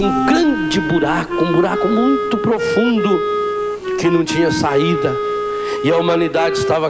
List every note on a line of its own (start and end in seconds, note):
0.01 0.41 C4
0.41 1.25 D#4
1.27 1.68 F4
1.68 2.53 G#4
2.55 2.94 A#4
2.94 3.78 G#4
3.81 4.01 F#4
4.01 4.22 F4
4.23 4.64 D#4
4.64 6.33 G#4
6.34 6.76 G4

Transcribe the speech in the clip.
um grande buraco, um buraco muito profundo, que não tinha saída, e a humanidade estava